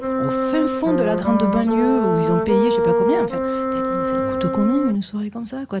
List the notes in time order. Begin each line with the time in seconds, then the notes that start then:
0.00 C4
0.84 F3
1.22 G3
1.66 A3
2.47 A#3
3.29 C4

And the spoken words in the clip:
au fin fond de la grande banlieue où ils ont payé je sais pas combien. Enfin, t'as dit mais ça coûte combien une soirée comme ça quoi?